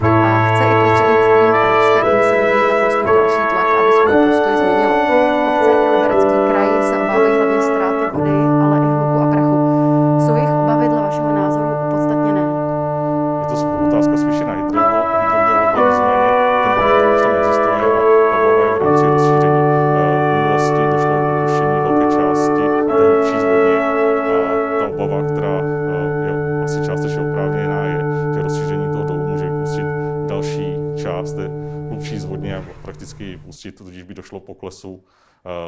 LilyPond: <<
  \new Staff \with { instrumentName = "trumpet" } { \time 4/4 \tempo 4 = 59 cis''4. d''8 e''4 cis''4 | fis''2 e''2 | fis''1~ | fis''2~ fis''8 e''4 d''8~ |
d''4. cis''4 d''4.~ | d''2~ d''8 e''4.~ | e''8 fis''2.~ fis''8~ | fis''1 | }
  \new Staff \with { instrumentName = "horn" } { \time 4/4 a'2 b'4 a'4~ | a'4 b'2 a'4~ | a'1~ | a'2.~ a'8 b'8~ |
b'4. a'2~ a'8~ | a'1~ | a'1~ | a'1 | }
  \new Staff \with { instrumentName = "trombone" } { \time 4/4 e'1 | d'2. cis'4 | d'1~ | d'2~ d'8 e'4 fis'8~ |
fis'8 e'2 fis'4.~ | fis'2~ fis'8 cis'4.~ | cis'8 d'2.~ d'8~ | d'1 | }
  \new Staff \with { instrumentName = "tuba" } { \time 4/4 a,4 a4 gis4 a4 | d'8 cis'8 b8 a8 g4 a4 | d1~ | d4. d'4 cis'4 b8~ |
b8 gis4 a4 d4.~ | d4. d'4 a4.~ | a8 d2.~ d8~ | d1 | }
>>